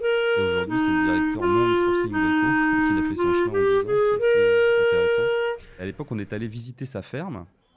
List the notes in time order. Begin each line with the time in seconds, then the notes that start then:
0.00 A#4
0.67 D#4
1.38 F4
2.10 D#4
3.15 F4
3.50 G4
3.84 G#4
4.19 A#4